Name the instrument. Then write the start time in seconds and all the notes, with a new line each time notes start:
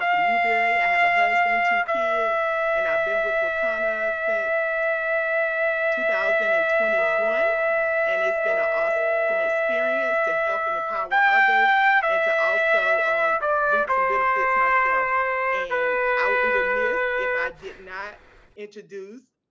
trumpet
0.00 F5
1.87 E5
11.10 G5
12.02 E5
13.41 D5
13.88 C5
15.69 B4